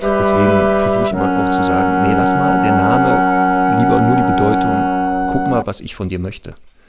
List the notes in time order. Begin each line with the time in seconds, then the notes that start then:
0.00 G3 G4 B4 E5
1.10 F#3 C#4 A#4 F#5